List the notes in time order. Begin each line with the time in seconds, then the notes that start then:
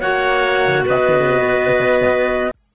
0.00 A#3 F#4 C#5 F#5
0.85 B3 B4 D#5